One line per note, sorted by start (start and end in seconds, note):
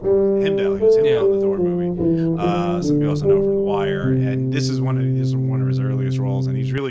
0.02 0.79 G3
0.79 1.19 A3
1.19 1.57 G3
1.57 1.97 F3
1.99 2.39 E3
2.42 2.81 F3
2.81 3.21 D3
3.23 4.02 G3
4.02 6.78 C3